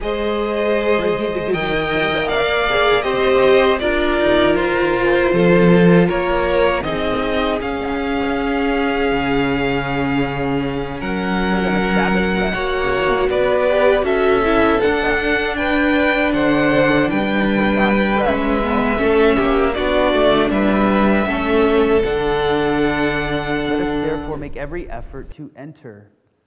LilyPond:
<<
  \new Staff \with { instrumentName = "violin" } { \time 4/4 \tempo 4 = 79 dis''2 g''4 f''4 | dis''4 d''4 c''2 | cis''4 dis''4 f''2~ | f''2~ f''8 fis''4.~ |
fis''4. d''4 e''4 fis''8~ | fis''8 g''4 fis''4 g''4. | e''2 d''4 e''4~ | e''4 fis''2. | }
  \new Staff \with { instrumentName = "violin" } { \time 4/4 c''2 dis''4 d''4 | c''4 ais'2 a'4 | ais'4 gis'2.~ | gis'2~ gis'8 ais'4.~ |
ais'8 cis''4 b'4 a'4.~ | a'8 b'4 c''4 b'4.~ | b'4 a'8 g'8 fis'4 b'4 | a'1 | }
  \new Staff \with { instrumentName = "viola" } { \time 4/4 gis'2 ais'4. gis'8 | g'4 f'2.~ | f'4 dis'4 cis'2~ | cis'1~ |
cis'8 fis'4. g'8 fis'8 e'8 d'8~ | d'1 | cis'8 b8 cis'4 d'2 | cis'4 d'2. | }
  \new Staff \with { instrumentName = "cello" } { \time 4/4 gis2 dis4 ais4 | c'4 d'8 dis'8 f'4 f4 | ais4 c'4 cis'2 | cis2~ cis8 fis4.~ |
fis8 ais4 b4 cis'4 d'8~ | d'4. d4 g4. | gis4 a8 ais8 b8 a8 g4 | a4 d2. | }
>>